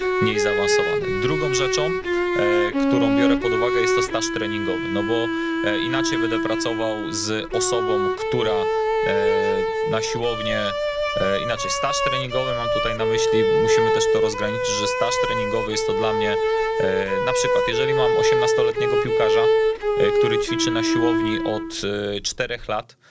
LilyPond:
\new Staff \with { instrumentName = "violin" } { \time 4/4 \tempo 4 = 88 fis'8 gis'4 fis'4. f'4 | cis'4 fis'4 e'2~ | e'2. fis'4 | a'2. d''4~ |
d''4 cis''4 d''4 a'4~ | a'4 b'2 a'4~ | a'4 b'4 a'4. gis'8 | a'4 gis'4 e'2 | }